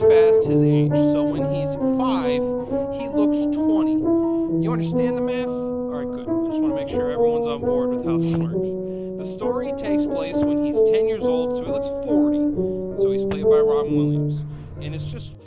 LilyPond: \new Staff \with { instrumentName = "tuba" } { \time 4/4 \tempo 4 = 134 a4 d4 d'4 cis'4 | c'4 b4 cis'4 d'4 | dis'4 e'4 e4 b4~ | b2 e'8 dis'8 cis'8 b8 |
ais4 b4 e4 fis4~ | fis4 b8 cis'8 d'8 cis'8 d'4 | a4 b4 cis'4 d'4 | fis4 g4 a4 d4 | }